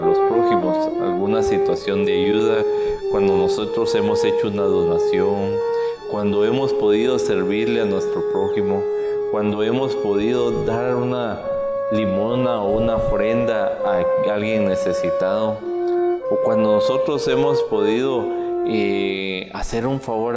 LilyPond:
\new Staff \with { instrumentName = "horn" } { \time 4/4 \tempo 4 = 100 g'8 f'8 dis'8 f'8 g'4 gis'4~ | gis'4 g'4 ais'4. gis'8~ | gis'4 ais'4 gis'2~ | gis'1~ |
gis'2. cis''4~ | cis''8 c''8 cis''2 c''4 | cis''2 f'4 c''4~ | c''8 ais'4 a'8 f'2 | }